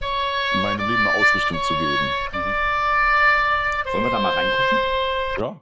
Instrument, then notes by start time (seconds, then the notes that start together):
oboe
0.01 C#5
0.78 D5
1.52 C#5
2.32 D5
3.85 C5